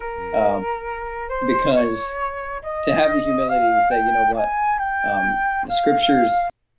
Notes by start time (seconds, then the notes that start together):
0.00 A#4
1.29 C5
1.75 C#5
2.62 D#5
3.48 F5
3.90 G5
4.36 G#5
4.78 G5
5.68 F5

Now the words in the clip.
mm. um, because to have the humility to say, you know what, um, the scriptures